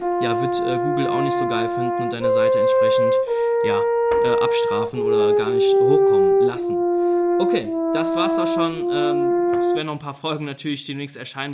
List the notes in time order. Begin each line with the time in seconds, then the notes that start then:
0.00 F4
2.20 C5
3.27 A#4
4.93 G#4
5.43 G4
6.53 F4
7.63 E4
8.73 F4